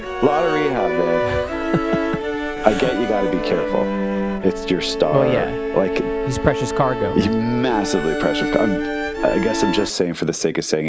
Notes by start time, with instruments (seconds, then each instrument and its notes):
0.00 cello A#3, viola F#4, violin C#5 F#5
0.75 cello B3, violin B4 D5
1.47 cello C#4, viola E4, violin A4 E5
2.19 viola D4, cello D4, violin F#5
2.60 cello C#4
2.95 cello B3, violin B4
3.34 cello A3
3.68 cello G3, violin E5
4.40 cello A3, viola C#4, violin A4
7.68 viola D4, cello D4, violin F#5
8.80 violin G5
9.14 cello C#4, viola E4, violin A5